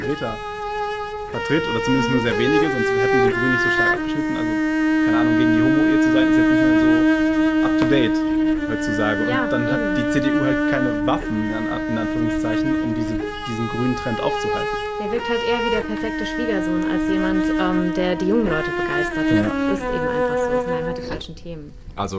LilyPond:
\new Staff \with { instrumentName = "cello" } { \time 4/4 \tempo 4 = 91 gis'2 ais'4. gis'8 | g'4 f'4 dis'2~ | dis'1~ | dis'4 d'2.~ |
d'4 dis'2. | gis'2. ais'4 | dis'1 | f'4 dis'8 cis'8 b2 | }